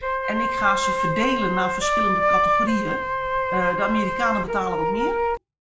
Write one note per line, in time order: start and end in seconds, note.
0.01 1.80 C5
1.80 2.66 D5
2.66 4.45 C5
4.47 5.36 A#4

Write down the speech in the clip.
en ik ga ze verdelen naar verschillende categorieën. Uh, de Amerikanen betalen wat meer.